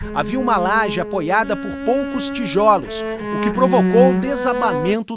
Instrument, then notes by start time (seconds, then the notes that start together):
cello
0.01 G#3
1.42 C#4
2.86 A3
3.19 G#3
3.54 F#3
4.24 B3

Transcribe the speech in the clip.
havia uma laje apoiada por poucos tijolos, o que provocou o desabamento